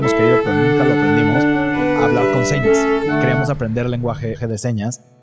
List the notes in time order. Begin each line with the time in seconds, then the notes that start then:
0.00 A3 E4 A4 E5
0.44 D3 D4 F#5
1.33 D4
1.53 C#4
1.73 B3 B4
1.96 A3
2.16 G3 E5
2.61 A3 C#4 A4
3.03 D3 A3 F#5